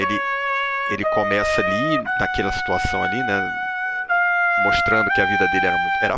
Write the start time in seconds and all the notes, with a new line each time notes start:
0.00 C#5
1.03 D#5
2.05 F#5
4.08 F5
5.08 G5